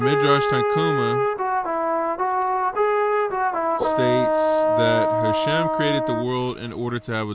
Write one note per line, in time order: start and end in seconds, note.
0.00 1.36 G#4
1.38 1.64 F#4
1.64 2.18 E4
2.18 2.73 F#4
2.75 3.30 G#4
3.30 3.53 F#4
3.53 3.81 E4
3.82 6.28 D#4